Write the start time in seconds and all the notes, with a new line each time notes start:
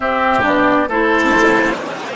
0.00 C4 G4 E5
0.42 B3 D4 D5
0.88 A3 E4 A4 C5